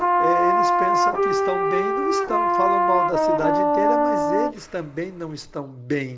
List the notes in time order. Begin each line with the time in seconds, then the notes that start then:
0.00 F4
1.14 G4
2.28 F4
3.12 D#4
3.40 D4